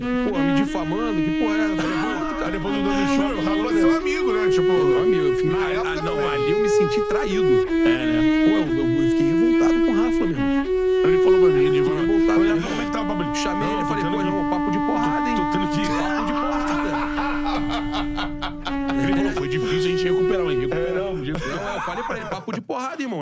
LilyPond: \new Staff \with { instrumentName = "viola" } { \time 4/4 \tempo 4 = 90 b8 cis'8 dis'2. | cis'4 dis'8 e'8 fis'2~ | fis'4 gis'2 fis'8 e'8 | dis'4 e'2~ e'8 cis'8 |
fis'2 e'4 d'4~ | d'1~ | d'1 | cis'4 fis'2. | }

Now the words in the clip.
Que, Porra, me difamando? Que porra é essa? Eu falei, puto, Aí cara. depois do dando Não, show. o Rafa é seu amigo, né? Tipo. É meu amigo. Eu, Na ah, época ah, não, também. ali eu me senti traído. É, né? Pô, eu, eu- eu fiquei revoltado com o Rafa, meu irmão. Ele falou pra mim, ele falou, revoltado. falou, meu "Rafa, irmão. como é que tá o papo ali? Chamei Não, ele e falei, pô, que- irmão, papo de porrada, hein? Tô tendo que... Papo de porrada. Ele falou, foi difícil a gente recuperar, mas recuperamos. Não, recuperamos. eu falei pra ele, papo de porrada, irmão.